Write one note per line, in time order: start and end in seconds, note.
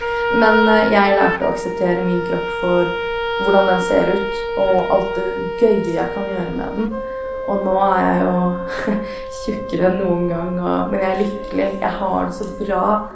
0.00 1.03 A#4
1.03 1.38 A4
1.41 6.90 A#4
6.90 13.10 C5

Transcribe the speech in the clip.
Men uh, jeg lærte å akseptere min kropp for hvordan den ser ut, og alt det gøye jeg kan gjøre med den. Og nå er jeg jo tjukkere enn noen gang, og, men jeg er lykkelig. Jeg har det så bra